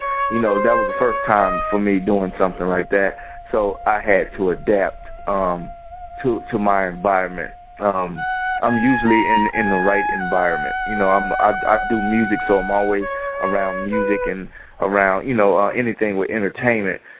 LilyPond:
\new Staff \with { instrumentName = "flute" } { \time 4/4 \tempo 4 = 134 cis''4 c''4 cis''4 dis''4 | f''1~ | f''1~ | f''1~ |
f''2~ f''16 fis''4 gis''8.~ | gis''16 ais''4 gis''4. fis''4~ fis''16~ | fis''1~ | fis''4 cis''2 b'4 | }